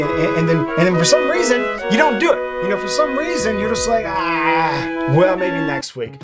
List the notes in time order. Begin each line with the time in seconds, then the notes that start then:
0.00 E3 E4 G#4 B4
0.44 E4
0.66 A#4 C#5
0.88 B3 F#4 B4 D#5
1.33 A#3 G#4 E5
1.58 G#3
1.78 A#3 F#4 C#5 F#5
2.21 B3 B4 D#5
4.02 E3 E4 G#5
4.94 E4
5.17 D#4
5.35 C#4 C#5 A5